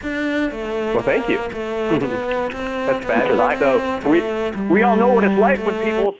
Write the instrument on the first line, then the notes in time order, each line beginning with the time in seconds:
cello
0.03 D4
0.51 A3
0.99 A#3
1.52 A3
2.01 B3
2.52 C4
3.03 B3
3.51 C4
4.02 A3
4.54 G3
5.56 A3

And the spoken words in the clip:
Well, thank you. that's fabulous. I, so we we all know what it's like when people